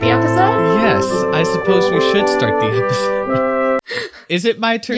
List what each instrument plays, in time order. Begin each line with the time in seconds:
0.00 tuba A2, trombone C4, horn E4, trumpet A4
0.52 tuba A3
0.81 tuba G3
1.09 tuba F#3, horn A4, trumpet D5
1.64 tuba G3, trombone B3, horn G4
1.90 tuba A3, trombone C4
2.17 tuba B3, trombone D4
2.46 horn A4
2.69 tuba G3, trombone G4, horn B4
3.25 tuba C4, horn C5, trumpet E5